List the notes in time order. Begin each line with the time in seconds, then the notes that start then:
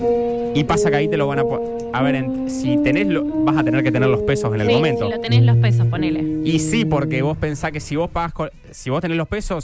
0.00 A#3
0.68 G#3
1.32 A#3
1.99 C4
2.65 D4
3.29 D#4
3.96 G#3
4.63 A#3
5.28 A#2
5.95 D#3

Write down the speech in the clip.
Y pasa que ahí te lo van a poner. A ver, en- si tenés lo, vas a tener que tener los pesos en el Sí, momento. Si lo tenés los pesos, ponele. Y sí, porque vos pensás que si vos pagas con, si vos tenés los pesos,